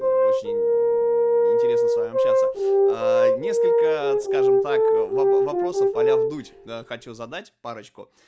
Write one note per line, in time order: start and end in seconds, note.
0.00 0.42 C5
0.44 2.12 A#4
2.12 2.54 C5
2.55 2.97 G4
2.98 3.40 C5
3.40 4.00 A#4
4.00 4.21 G#4
4.24 4.66 G4
4.66 5.08 A4
5.08 5.50 G4
5.51 5.72 F4
5.72 5.93 G4
5.93 6.35 A4